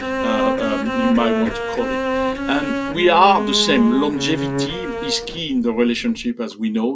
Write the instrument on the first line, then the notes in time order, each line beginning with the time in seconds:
cello
0.00 C4
0.59 C#4
0.86 C4
1.16 A3
1.49 A#3
1.78 C4
2.36 C#4
2.95 G#3
4.13 C#3
4.69 A#3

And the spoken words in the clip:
uh, um, you might want to call it. And we are the same. Longevity is key in the relationship, as we know.